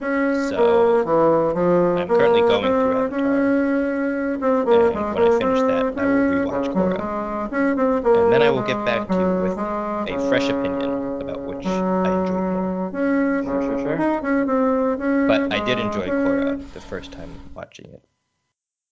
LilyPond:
\new Staff \with { instrumentName = "bassoon" } { \time 4/4 \tempo 4 = 116 cis'4 ais4 e4 f4 | ais4 c'4 cis'2~ | cis'8 c'8 ais8 gis8 ais8 c'4 cis'8~ | cis'8 cis8 fis8 gis4 cis'8 c'8 ais8~ |
ais8 gis4 fis4 gis4 cis8~ | cis2~ cis8 fis4.~ | fis4 cis'4 cis4 dis'8 cis'8 | c'4 cis'4 gis4 cis'4 | }